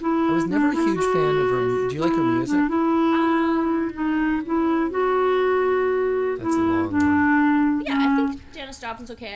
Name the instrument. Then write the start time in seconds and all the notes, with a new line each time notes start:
clarinet
0.00 E4
0.48 D4
0.72 E4
0.94 F#4
1.98 E4
2.45 D4
2.68 E4
3.93 D#4
4.45 E4
4.90 F#4
6.40 E4
6.88 D4
7.84 C#4